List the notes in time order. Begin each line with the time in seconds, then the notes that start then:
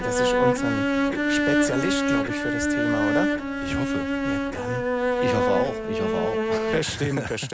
0.00 B3
0.56 C#4
1.15 D4
1.69 C#4
2.27 D4
3.38 C#4
4.55 B3
5.66 A3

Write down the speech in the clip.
Das ist unser Spezialist, glaube ich, für das Thema, oder? Ich hoffe. Ja, dann. Ich hoffe auch, ich hoffe auch. Bestimmt, bestimmt.